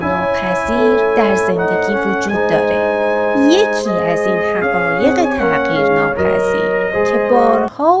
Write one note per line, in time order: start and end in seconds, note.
0.00 0.76 C#4
0.00 1.55 E4
0.00 2.31 C#5
0.00 1.54 G#5
0.76 2.29 A3
1.55 1.92 D#4
1.55 2.28 F#5
1.92 2.30 C#4
2.28 4.61 G#3
2.28 3.84 D#4
2.28 4.61 C5
2.28 3.82 G#5
3.84 5.37 G#4
3.84 4.61 D#5
4.61 5.00 C#4
4.61 6.91 C#5
4.61 4.99 F5
4.99 5.39 C4
4.99 5.19 F#5
5.22 5.39 G#5
5.37 5.74 A#3
5.37 6.14 C#4
5.37 5.76 F#5
5.74 6.13 G#3
5.74 6.14 F5
6.15 6.94 F#3
6.15 6.92 A#4
6.15 7.68 D#5
6.91 7.68 G#3
6.91 7.32 G#4
6.91 7.68 C5
7.33 7.68 F#4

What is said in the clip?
ناپذیر در زندگی وجود داره. یکی از این حقایق تغییر ناپذیر که بارها